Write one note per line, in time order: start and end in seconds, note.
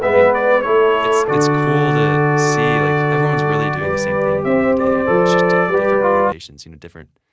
0.00 0.65 G#3
0.00 0.64 B3
0.00 0.63 B4
0.00 0.33 E5
0.33 0.62 D5
0.62 1.28 A3
0.62 1.27 E4
0.62 3.80 A4
0.62 1.25 C#5
1.27 3.80 D3
1.27 3.80 F#4
1.27 4.43 D5
3.80 4.43 G3
3.80 5.06 G4
3.80 4.44 B4
4.44 5.07 C4
4.44 5.70 C5
4.44 4.75 E5
4.78 6.32 D5
5.06 5.68 F3
5.06 5.69 A4
5.68 6.31 G3
5.68 6.02 G4
5.68 6.32 B4
6.02 6.32 F4